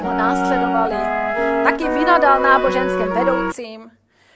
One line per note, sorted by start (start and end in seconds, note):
0.00 0.88 F#3
0.00 0.88 C#4
0.00 0.89 A#4
0.00 0.89 F#5
0.88 1.33 G#3
0.88 1.32 B3
0.88 1.77 G#4
0.88 1.77 E5
1.33 1.78 A#3
1.33 1.79 C#4
1.78 2.65 B3
1.78 1.97 D#4
1.78 2.24 F#4
1.78 2.64 D#5
1.97 2.19 E4
2.22 3.10 F#4
2.22 3.09 B4
2.64 3.52 F#3
2.64 3.52 C#5
3.09 3.52 E4
3.09 3.52 A#4